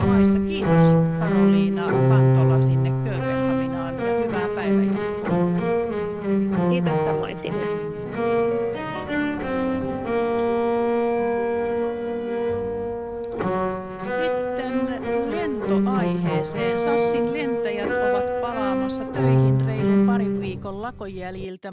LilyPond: \new Staff \with { instrumentName = "double bass" } { \time 4/4 \tempo 4 = 94 g4 e4 g4 c4~ | c4 c'4~ c'16 ais8 gis8 g8 gis16~ | gis16 f8 ais8 gis8 g8 f8 dis4 gis16~ | gis8. ais4 dis'8 d'8 c'4 ais16~ |
ais1~ | ais4 fis4 b4 c'8 ais8 | gis8 g8 f8 dis8 ais2 | b4 c'4 c4 g4 | }